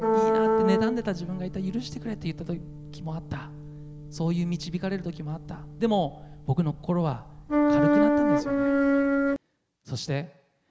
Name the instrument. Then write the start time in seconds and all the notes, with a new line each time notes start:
bassoon
0.00 A3
0.92 D3
7.49 D4
8.43 C#4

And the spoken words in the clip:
いいなって妬んでた自分がいた。許してくれって言った時もあった。そういう導かれる時もあった。でも僕の心は軽くなったんですよね。そして